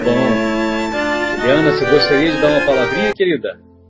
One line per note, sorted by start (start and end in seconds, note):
0.00 0.92 A3
0.00 0.91 E4
0.00 0.89 C#5
0.00 1.80 A5
0.92 1.36 D4
0.92 1.37 F4
0.92 1.36 D5
1.36 1.81 D#4
1.36 1.77 F#4
1.36 1.59 D#5
1.59 1.81 A4
1.77 2.25 B3
1.77 2.00 G4
1.77 2.23 D5
1.77 2.25 G5
2.01 2.24 F4
2.23 2.45 C4
2.23 2.48 D#4
2.23 2.68 C5
2.23 2.70 G#5
2.45 2.67 D4
2.45 2.70 F4
2.69 3.13 D#4
2.69 2.92 G4
2.69 2.91 A#4
2.69 3.13 G5
2.92 3.13 G#4
2.92 3.13 C5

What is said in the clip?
bom. Eliana, você gostaria de dar uma palavrinha, querida?